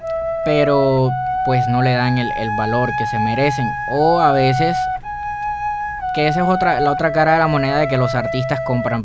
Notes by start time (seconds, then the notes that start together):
0.00 E5
1.01 F#5
2.00 G#5
3.97 F#5
5.03 G#5
6.00 F#5
7.00 E5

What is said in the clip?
pero pues no le dan el, el valor que se merecen. O a veces que esa es otra, la otra cara de la moneda de que los artistas compran